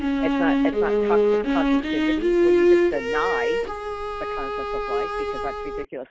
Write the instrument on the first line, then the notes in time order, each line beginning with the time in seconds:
viola
0.00 C#4
0.73 G#3
1.44 C#4
1.83 D#4
2.21 F4
2.93 A#4
3.67 G#4